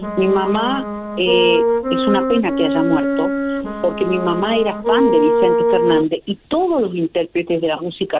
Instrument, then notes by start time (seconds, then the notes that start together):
bassoon
0.00 G#3
1.25 A#3
1.82 C4
2.43 C#4
3.63 G#3
4.83 A#3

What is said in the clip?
Mi mamá eh, es una pena que haya muerto, porque mi mamá era fan de Vicente Fernández y todos los intérpretes de la música